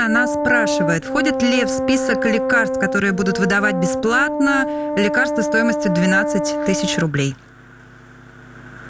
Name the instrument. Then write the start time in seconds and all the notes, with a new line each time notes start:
horn
0.00 D4
0.99 C4
3.05 A#3
3.55 C4
4.04 D4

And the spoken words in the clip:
Она спрашивает, входит ли в список лекарств, которые будут выдавать бесплатно, лекарства стоимостью 12 тысяч рублей?